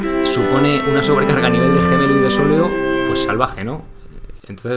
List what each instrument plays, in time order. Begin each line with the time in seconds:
0.00 cello C4, viola E4, horn G4, oboe E5
0.35 cello B3, viola D4
0.69 cello A3, viola C4, horn A4
1.03 cello G3
1.36 cello F3, oboe D5
2.03 cello G3, viola B3, horn G4
2.55 oboe C5
2.71 cello C3, viola E4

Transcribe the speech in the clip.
supone una sobrecarga a nivel de gemelo y de sóleo, pues salvaje, ¿no? Entonces...